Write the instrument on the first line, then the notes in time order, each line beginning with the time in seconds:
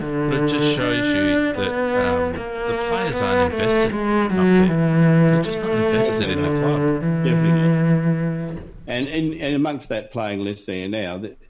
cello
0.00 D3
0.79 D4
1.54 B3
2.36 A#3
3.12 B3
3.50 A3
3.91 G#3
4.30 F#3
4.67 E3
5.44 A3
6.24 D3
7.00 E3